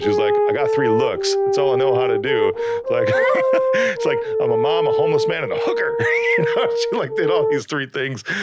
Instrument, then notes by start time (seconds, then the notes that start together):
horn
0.01 G#4
0.56 A4
1.13 G4
2.25 A4
2.55 A#4
2.84 C5
3.96 A#4
4.23 A4
5.37 A#4
7.08 A4